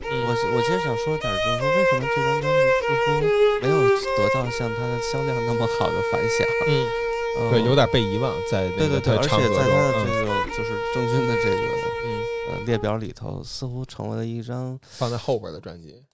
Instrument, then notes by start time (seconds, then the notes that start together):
violin
0.02 A#4
1.20 D#5
1.60 C5
2.01 A#4
2.42 C5
2.81 A#4
3.21 G#4
3.62 G4
4.03 C5
4.44 A#4
9.27 C5
10.06 C#5
10.27 B4
10.48 A#4
12.67 G#4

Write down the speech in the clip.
我我其实想说点，就是说为什么这张专辑似乎没有得到像它的销量那么好的反响？嗯。对，有点被遗忘在那个对对对，而且在他的这种就是郑钧的这个嗯呃列表里头，似乎成为了一张放在后边的专辑。